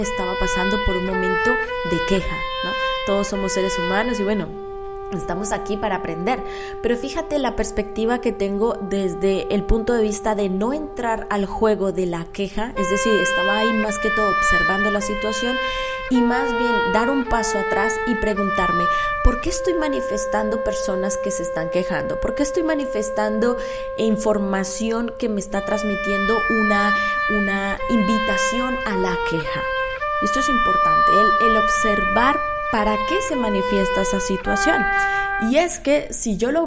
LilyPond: \new Staff \with { instrumentName = "oboe" } { \time 4/4 \tempo 4 = 54 b'4 a'8 b'8 c''4 b'4 | g'1~ | g'2.~ g'8 c''8~ | c''8 d''4 c''4 ais'4 a'8~ |
a'8 d''4 c''2~ c''8~ | c''2. d''4~ | d''4 c''4 ais'8 c''8 d''4~ | d''4. c''8 b'4 g'4 | }